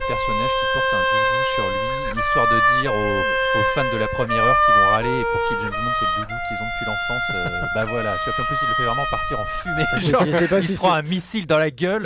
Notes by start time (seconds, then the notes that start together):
0.00 C5
2.16 D5
2.84 C5
4.28 D5
5.00 A#4
5.71 D#5
6.29 F5
7.86 D#5
9.65 F5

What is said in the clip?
personnage qui porte un doudou sur lui, histoire de dire aux, aux fans de la première heure qui vont râler et pour qui James Bond c'est le doudou qu'ils ont depuis l'enfance. euh, bah voilà, tu vois, puis en plus il le fait vraiment partir en fumée. Je- Genre, je sais pas il si se prend c'est- un missile dans la gueule.